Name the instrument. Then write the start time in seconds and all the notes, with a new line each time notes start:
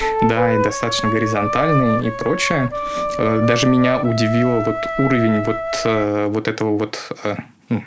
flute
0.00 A4
0.35 B4
0.68 C#5
1.34 D5
2.02 C#5
2.70 D5
4.03 E5